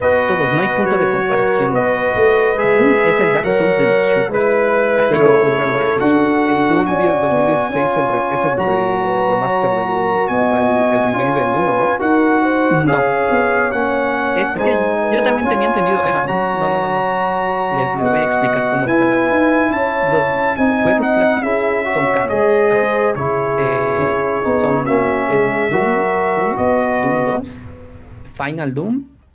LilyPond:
<<
  \new Staff \with { instrumentName = "trumpet" } { \time 4/4 \tempo 4 = 70 dis''4 cis''4 dis''4 e''4 | fis''4 b'4 cis''4 fis''4 | gis''2 ais''2 | gis''2 fis''4 f''4 |
fis''4 gis''2 ais''4~ | ais''4 fis''4 gis''4 a''4 | gis''8 fis''8 e''4 dis''4 cis''4~ | cis''4 e''2 dis''4 | }
  \new Staff \with { instrumentName = "horn" } { \time 4/4 b'4. ais'8 b'2 | cis''4 b'4 a'2 | d''4 cis''4. b'8 cis''8 ais'8 | dis''4 cis''8 b'8 ais'8 c''8 cis''4~ |
cis''4 c''8 b'8 cis''2~ | cis''4 dis''4 b'4 cis''4 | dis''4 gis'8 cis''4 c''8 gis'4~ | gis'4 fis'8 gis'8 ais'4 b'4 | }
  \new Staff \with { instrumentName = "trombone" } { \time 4/4 fis'2. gis'4 | ais'4 e'2 fis'4~ | fis'4 f'4 fis'2~ | fis'4 f'4 fis'4 gis'4 |
cis'4 dis'4 f'4 fis'4~ | fis'2 e'2 | dis'4 e'8 fis'8 gis'4 e'4~ | e'8 dis'8 cis'4 fis'2 | }
  \new Staff \with { instrumentName = "tuba" } { \time 4/4 b4 fis4 b8 a8 gis4 | fis4 gis4 a4 d'4 | cis'8 b8 cis'4 fis2 | b4 cis'4 dis'4 cis'8 b8 |
ais4 gis4 cis'4 fis4~ | fis4 b4 e'8 dis'8 cis'4 | c'4 cis'4 gis4 cis4 | cis'8 b8 ais8 gis8 fis4 b4 | }
>>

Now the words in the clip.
Todos, no hay punto de comparación. Doom es el Dark Souls de los shooters. Así lo puedo decir. El, Doom 2016 es el remaster del el, remake del 1, ¿no? No. Estos... yo también tenía entendido eso. No, no, no, no. Les, les voy a explicar cómo está la onda los juegos clásicos son canon. Eh, son, es Doom 1, Doom 2, Final Doom,